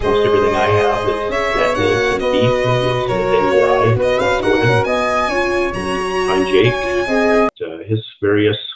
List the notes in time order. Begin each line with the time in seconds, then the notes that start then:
0.00 G#3 G#4 C5 D#5
1.29 C#4 C#5 E5
1.56 B3
1.74 A#3 F#4 F#5
2.19 B3 B4 D#5
2.63 B2
3.07 F#3 A#4 C#5
3.50 A#3 C#5
3.95 B3 B4
4.02 D#5
4.19 C#4 F5
4.38 D#4 A#4 F#5
4.65 C#4
4.84 B3 D#5 G#5
5.27 C#4 F4 C#5
5.73 F#3 F#4 A#5
6.63 C#4 G#5
6.83 F4
7.07 C4 G#4 D#5